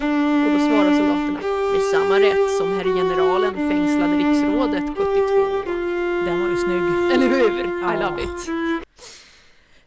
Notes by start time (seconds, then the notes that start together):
0.00 D4
1.41 G4
2.83 F#4
3.54 D4
4.95 G4
5.66 F4
8.45 E4